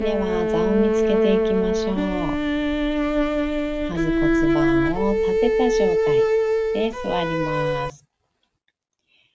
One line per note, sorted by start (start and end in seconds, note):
0.00 1.96 A3
1.96 3.93 D4
3.95 4.94 E4
4.94 6.91 A4
6.92 7.90 B4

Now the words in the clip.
では、座を見つけていきましょう。まず骨盤を立てた状態で座ります。